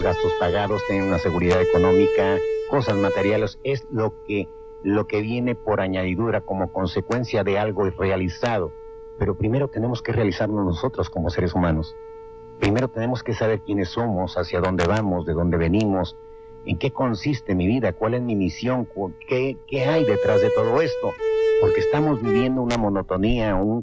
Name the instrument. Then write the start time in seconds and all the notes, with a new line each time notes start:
violin
0.00 A4
0.71 B4
1.41 A4
2.81 B4
3.52 A4
19.76 B4
21.17 A4
22.22 G4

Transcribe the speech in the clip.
gastos pagados, tener una seguridad económica, cosas materiales, es lo que, lo que viene por añadidura como consecuencia de algo realizado. Pero primero tenemos que realizarlo nosotros como seres humanos. Primero tenemos que saber quiénes somos, hacia dónde vamos, de dónde venimos, en qué consiste mi vida, cuál es mi misión, qué, qué hay detrás de todo esto. Porque estamos viviendo una monotonía, un